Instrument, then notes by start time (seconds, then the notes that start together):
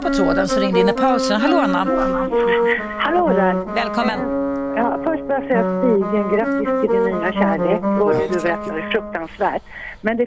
bassoon
0.00 C#4
0.48 C4
0.71 A#3
0.94 C4
1.36 C#4
1.84 C4
2.30 A#3
2.77 G#3
3.25 F#3
3.65 G#3
4.13 C#3
5.52 F#3
5.99 G#3
6.40 C#4
6.64 C4
6.87 A#3
7.10 G#3
7.34 G3
7.56 F3
7.81 G3
8.04 D#3
8.27 G#3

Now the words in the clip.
på tråden som ringde in i pausen. Hallå Anna! Hallå där! Välkommen. Eh, ja, först vill jag säga Stig, en grattis till din nya kärlek och det du berättar är fruktansvärt. Men det